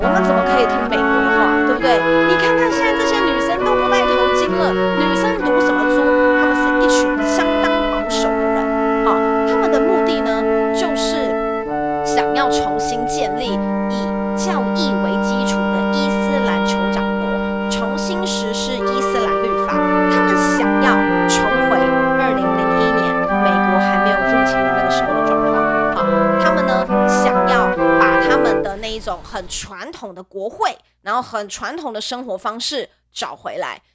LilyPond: <<
  \new Staff \with { instrumentName = "flute" } { \time 4/4 \tempo 4 = 67 fis'4 cis''4 b'4 cis''4 | d''4 cis''4 b'2 | e''1~ | e''4 fis''2 g''4~ |
g''1~ | g''4 d''2 ais'4 | c''4 d''2 e''4 | d''4 c''4 b'4 c''8 b'8 | }
  \new Staff \with { instrumentName = "oboe" } { \time 4/4 cis'4 fis'4 gis'4 ais'4 | b'4 ais'4 fis'2 | b'4 a'2.~ | a'2. ais'4~ |
ais'1~ | ais'2 a'4 g'4~ | g'4 a'4 g'2~ | g'8 fis'8 e'4 d'8 e'16 fis'16 g'4 | }
  \new Staff \with { instrumentName = "clarinet" } { \time 4/4 a8 b8 cis'8 d'8 e'2 | fis'4. e'8 d'2~ | d'4 cis'2.~ | cis'4 d'2.~ |
d'1~ | d'4 g'4 d'2 | c'2 b4 c'8 b8 | a4 g8 a8 b4 e'4 | }
  \new Staff \with { instrumentName = "bassoon" } { \time 4/4 fis8 gis8 a4 e4 cis4 | b,4 fis4 b2 | gis4 a2.~ | a4 d2 g4~ |
g1~ | g2 fis4 g8 f8 | e4 f4 g4 c4 | d4 e8 fis8 g8 fis8 e8 d8 | }
>>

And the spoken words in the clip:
我们怎么可以听美国的话，对不对？你看看现在这些女生都不戴头巾了，女生读什么书？他们是一群相当保守的人，哈，他们的目的呢，就是想要重新建立以。教义为基础的伊斯兰酋长国重新实施伊斯兰律法，他们想要重回二零零一年美国还没有入侵的那个时候的状况。好，他们呢，想要把他们的那一种很传统的国会，然后很传统的生活方式找回来。